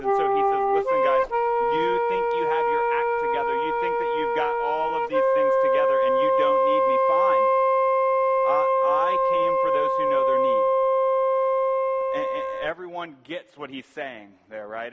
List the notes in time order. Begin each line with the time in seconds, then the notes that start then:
0.00 G4
0.84 C5
1.29 A#4
5.10 C5